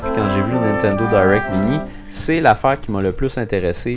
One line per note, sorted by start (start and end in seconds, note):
0.00 0.23 A3
0.00 0.97 C4
0.00 0.48 E4
0.00 0.49 C5
0.23 0.46 G3
0.49 0.96 F3
0.49 0.95 A4
0.49 1.41 D5
0.95 1.43 G3
0.95 1.44 B3
0.95 1.89 G4
1.41 1.90 C3
1.41 1.91 G3
1.41 1.88 E5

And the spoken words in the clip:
Puis quand j'ai vu le Nintendo Direct Mini, c'est l'affaire qui m'a le plus intéressé